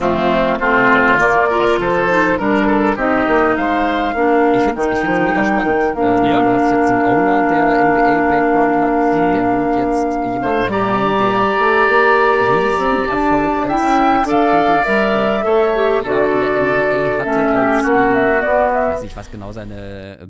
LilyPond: <<
  \new Staff \with { instrumentName = "flute" } { \time 4/4 \tempo 4 = 101 f'4 c''4 d''4 c''4 | ais'4 dis''4 f''2 | g''2 f''2~ | f''1~ |
f''2 ais''2~ | ais''2 a''4 g''4 | f''4 e''2 d''4~ | d''4 e''4 fis''8 e''8 d''8 e''8 | }
  \new Staff \with { instrumentName = "oboe" } { \time 4/4 c'4 f'4. ais'8 a'4 | ais'8 a'8 g'4 c''4 ais'4~ | ais'1~ | ais'1~ |
ais'4. c''8 d''2~ | d''2. e''4 | d''2 cis''4 a'4~ | a'4. g'8 fis'2 | }
  \new Staff \with { instrumentName = "clarinet" } { \time 4/4 a4 c'4 ais8 f'4 dis'8 | d'4 dis'2 d'4 | dis'2 d'2~ | d'1~ |
d'2 g'2~ | g'2. e'4 | a'4 ais'4 a'8 g'8 fis'4~ | fis'4 cis'2 b4 | }
  \new Staff \with { instrumentName = "bassoon" } { \time 4/4 f4 a4 ais4 f4 | g4 c'8 ais8 gis4 ais4 | dis8 f8 g8 dis8 ais2~ | ais1~ |
ais4. a8 g4. a8 | ais4. c'8 d'4~ d'16 cis'8. | d'4 g4 a4 d4~ | d4 a4 ais4 b4 | }
>>